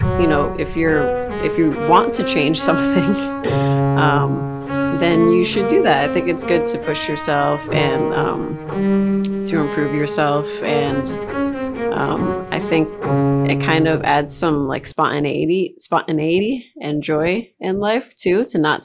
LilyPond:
\new Staff \with { instrumentName = "double bass" } { \time 4/4 \tempo 4 = 138 fis2 b4 gis4 | ais4 c'4 cis'2 | cis2~ cis8. cis'4 a16~ | a8. ais4 c'4 ais4 dis'16~ |
dis'4.~ dis'16 dis2~ dis16 | g2 gis2~ | gis8 ais8 c'8 gis8 cis'8 c'8 ais8 gis8 | fis4 gis4 cis2 | }